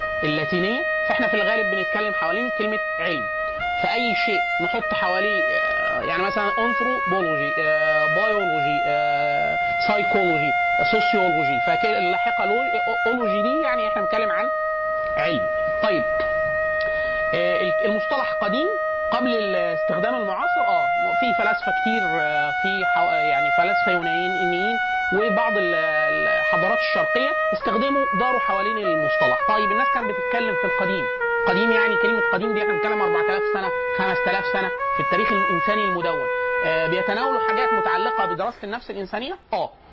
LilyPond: \new Staff \with { instrumentName = "trumpet" } { \time 4/4 \tempo 4 = 50 dis''2. f''4 | dis''4 cis''4 dis''4 f''4~ | f''2. dis''4~ | dis''1~ |
dis''4 f''4 fis''4 f''4 | fis''4 dis''2 cis''4 | dis''8 cis''8 b'4 ais'4 gis'4 | b'4 cis''4 b'4 a'4 | }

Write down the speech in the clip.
اللاتينية فإحنا في الغالب بنتكلم حوالين كلمة علم. فأي شيء نحط حواليه آه، يعني مثلا انثروبولوجي بيولوجي آه، سايكولوجي سوسيولوجي فاللاحقه لو- ology دي يعني إحنا بنتكلم عن علم. طيب آه، المصطلح قديم. قبل الاستخدام المعاصر آه في فلاسفة كتير آه، في. يعني فلاسفة يونانيين وبعض ال- الحضارات الشرقية استخدموا داروا حوالين المصطلح. طيب الناس كانت بتتكلم في القديم. قديم يعني كلمة قديم دي إحنا بنتكلم 4000 سنة 5000 سنة في التاريخ الإنساني المدون. آه بيتناولوا حاجات متعلقة بدراسة النفس الإنسانية؟ آه.